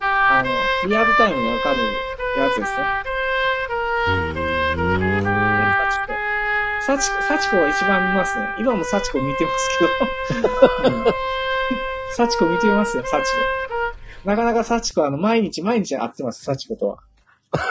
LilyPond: \new Staff \with { instrumentName = "oboe" } { \time 4/4 \tempo 4 = 138 g'4 c''4 d''4 c''4~ | c''4 b'4 g'4 c''4~ | c''8 ais'4. c''4 ais'8 gis'8 | g'2 gis'2 |
g'1 | b'4 c''2. | b'4 c''2. | ais'2 c''4. ais'8 | }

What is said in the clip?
あの、リアルタイムでわかるやつですね。うーん。サチコ。サチ、サチコは一番見ますね。今もサチコ見てますけど。うんサチコ見てますよ、サチコ。なかなかサチコはあの、毎日毎日会ってます、サチコとは。